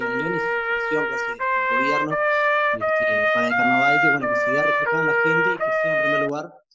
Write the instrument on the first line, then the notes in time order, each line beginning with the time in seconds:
trumpet
0.00 A#4
1.39 C5
2.10 D5
2.80 D#5
3.49 F5
4.20 D5
4.86 A#4
5.59 D#5